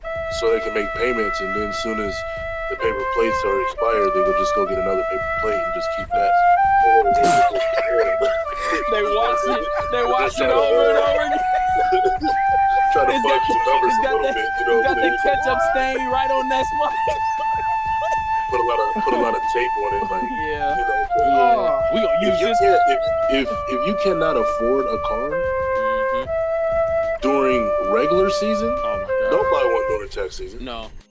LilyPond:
\new Staff \with { instrumentName = "flute" } { \time 4/4 \tempo 4 = 64 e''2. c''4 | d''4 e''4. f''8 g''8 f''8 | e''4 d''2 e''4 | fis''4 g''4 a''4 g''4~ |
g''4 a''2.~ | a''2 g''8 f''8 e''4 | f''8 e''8 d''2 c''4 | e''4 d''2 c''4 | }